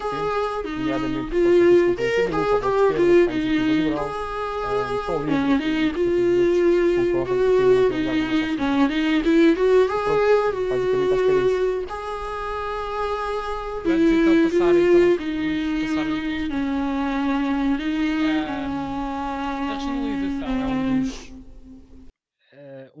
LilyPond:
\new Staff \with { instrumentName = "viola" } { \time 4/4 \tempo 4 = 91 gis'4 dis'4 f'4 ais'8 gis'8 | g'8 f'8 dis'4 gis'2 | cis'8 dis'8 f'2 fis'4 | dis'4 cis'8 dis'8 e'8 fis'8 gis'4 |
fis'2 gis'2~ | gis'4 e'4 f'4 dis'4~ | dis'4 cis'2 dis'4 | cis'2. c'4 | }